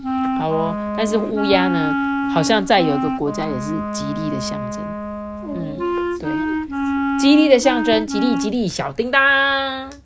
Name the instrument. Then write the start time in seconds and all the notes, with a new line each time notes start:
clarinet
0.00 C4
0.44 G#3
1.32 C#4
2.74 C4
3.22 G#3
5.76 F4
6.19 D#4
6.67 C#4
7.59 D#4
8.05 C#4